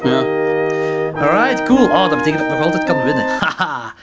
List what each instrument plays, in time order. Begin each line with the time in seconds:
0.00 tuba D#3, trombone A#3, horn G4, trumpet D#5
1.14 trombone D#4, tuba D#4, horn A#4, trumpet G5
1.68 tuba D4
1.75 trombone F4, trumpet G#5
2.29 tuba D#4, trombone D#4, trumpet G5
2.84 tuba C4, horn C5, trumpet A5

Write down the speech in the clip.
Ja. Alright, cool. Oh, dat betekent dat ik nog altijd kan winnen. Haha.